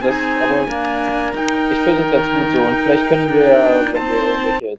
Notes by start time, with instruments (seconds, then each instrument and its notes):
0.00 cello C4, clarinet D#4, oboe G#4, trumpet G#5
0.67 clarinet A#3, cello D4, oboe A#4
1.33 cello D#4, clarinet D#4, trumpet G5
1.99 cello D#3
2.64 cello D#4
3.29 cello D4
3.93 cello C4, oboe C5, trumpet A5